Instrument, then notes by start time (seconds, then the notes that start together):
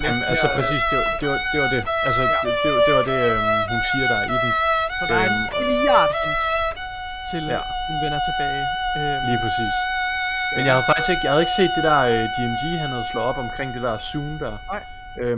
violin
0.00 F#5
0.59 E5
1.22 F#5
1.85 E5
2.44 D5
3.06 E5
3.67 F#5
4.28 E5
4.89 F#5
5.52 D5
6.12 E5
6.76 F#5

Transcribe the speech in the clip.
jamen, Det altså øh, præcis, det var det. Var, det, var det. Altså, Ja. det, det, var, det var det, øhm, hun siger der i den. Så der er øhm, en og- milliard hint til, Ja. ja. hun vender tilbage. Øhm, Lige præcis. ja. Men jeg havde faktisk ikke, jeg havde ikke set det der øh, DMG, han havde slået op omkring det der Zoom der. Nej. Øh,